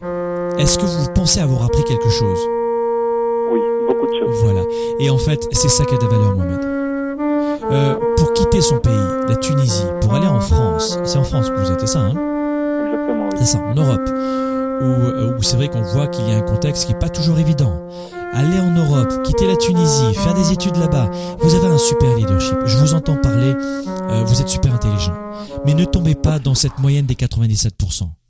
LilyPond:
\new Staff \with { instrumentName = "bassoon" } { \time 4/4 \tempo 4 = 73 f2 ais2~ | ais2~ ais8. b4 cis'16~ | cis'8. d'8 a8 ais4 c'4 f16~ | f16 g8 a8 f8 c'4 d'4~ d'16~ |
d'8. c'2 f4~ f16~ | f2 f'4 c'8 ais8 | a8 g8 f4 ais4 c'4 | cis'4 fis4 gis4 cis4 | }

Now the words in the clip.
Est-ce que vous pensez avoir appris quelque chose? Oui, beaucoup de choses. Voilà. Et en fait, c'est ça qui a de la valeur, Mohamed. Euh, Ouais. Pour quitter son pays, la Tunisie, pour aller en France, c'est en France que vous êtes, c'est ça, hein? Exactement, oui. C'est ça, en Europe, où, euh, où c'est vrai qu'on voit qu'il y a un contexte qui est pas toujours évident. Aller en Europe, quitter la Tunisie, faire des études là-bas, vous avez un super leadership. Je vous entends parler, euh, vous êtes super intelligent. Mais ne tombez pas dans cette moyenne des 97%.